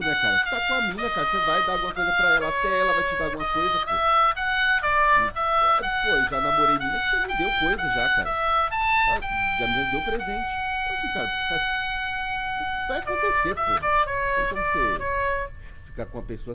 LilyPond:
\new Staff \with { instrumentName = "oboe" } { \time 4/4 \tempo 4 = 124 fis''4 f''4 dis''2 | f''4 cis''2 dis''4 | e''4 fis''4 d''4 e''4 | fis''4 e''4 fis''4 g''4 |
fis''4 e''4 a''4 g''4~ | g''4 fis''2.~ | fis''2. d''4 | e''8 d''8 cis''4 d''4 cis''4 | }